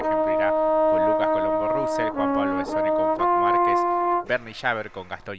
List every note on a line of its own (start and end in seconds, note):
0.00 2.13 D#4
2.13 2.67 C#4
2.68 3.18 D#4
3.18 4.25 F4